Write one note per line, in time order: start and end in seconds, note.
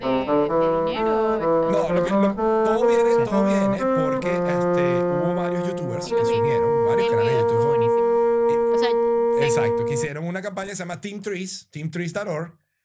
0.01 0.25 C3
0.26 0.47 D3
0.47 0.94 E3
0.94 1.38 A3
1.38 1.85 E3
1.87 2.09 F3
2.09 2.32 G3
2.37 2.79 A3
2.79 3.26 A#3
3.30 3.77 G3
3.78 4.21 C4
4.21 6.09 F3
6.09 10.07 A#3